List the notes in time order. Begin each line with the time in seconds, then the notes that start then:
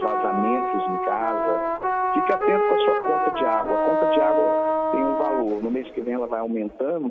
0.00 F#4
1.20 E4
1.82 F#4
2.40 G#4
3.03 F#4
3.33 E4
3.64 D#4